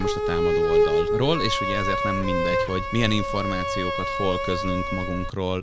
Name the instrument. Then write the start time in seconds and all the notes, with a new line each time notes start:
viola
0.00 G#4
1.33 C#5
2.23 C5
2.68 C#5